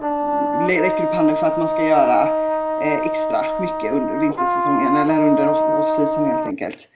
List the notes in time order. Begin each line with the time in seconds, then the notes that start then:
0.00 D4
0.72 D#4
4.36 F4
5.07 D#4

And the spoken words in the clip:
räcker upp handen för att man ska göra eh, extra mycket under vintersäsongen eller under off-season helt enkelt.